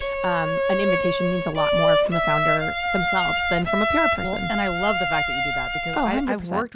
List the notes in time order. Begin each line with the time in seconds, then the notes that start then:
0.00 C#5
1.55 D5
2.11 E5
2.59 F5
3.65 E5
4.17 F5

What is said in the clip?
um, an invitation means a lot more from the founder themselves than from a PR person. Well, and I love the fact that you do that because Oh, I, I've worked